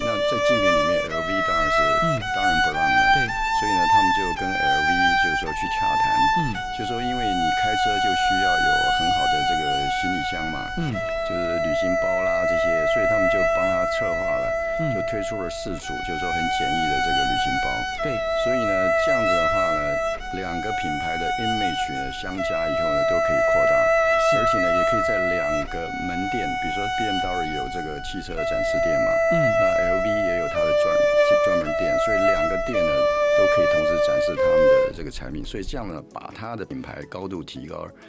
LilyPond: \new Staff \with { instrumentName = "violin" } { \time 4/4 \tempo 4 = 55 d''4 e''4 fis''8 g''8 a''4 | g''4 a''4 fis''2~ | fis''2 e''2~ | e''2~ e''8 fis''4.~ |
fis''8 e''2 fis''4.~ | fis''8 e''2. fis''8~ | fis''2 e''2 | d''4 e''4 d''4. c''8 | }